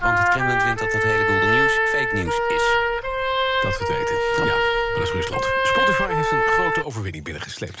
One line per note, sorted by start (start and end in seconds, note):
0.00 0.38 F4
0.38 0.76 G4
0.76 2.25 A4
2.25 3.01 A#4
3.03 3.79 C5
3.79 5.31 A#4
5.32 6.08 C5
6.08 6.84 A4